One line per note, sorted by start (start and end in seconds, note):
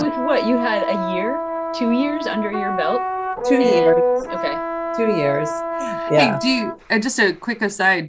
0.00 2.52 E4
2.52 3.37 F#4
3.40 4.24 B3
4.24 6.78 E4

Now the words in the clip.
with what you had a year, two years under your belt. Two and, years. Okay. Two years. Yeah. Hey, do you? And just a quick aside.